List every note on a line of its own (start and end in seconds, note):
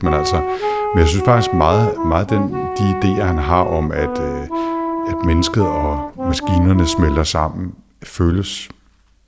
0.02 0.58 F#4
0.58 1.13 G#4
1.14 1.66 F#4
1.66 1.93 G#4
1.93 2.21 E4
2.24 2.49 C#4
2.49 3.88 F#4
3.91 4.47 B3
4.47 5.55 E4
5.55 6.11 D4
6.15 6.39 C4
6.39 6.67 D4
6.70 7.23 E4